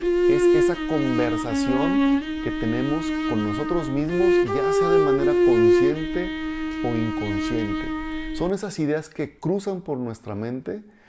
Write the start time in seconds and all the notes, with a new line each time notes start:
0.02 F4
0.73 D#4
1.48 C#4
2.21 D#4
4.09 F4
4.47 G4
5.19 F4
5.94 D#4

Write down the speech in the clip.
Es esa conversación que tenemos con nosotros mismos, ya sea de manera consciente o inconsciente. Son esas ideas que cruzan por nuestra mente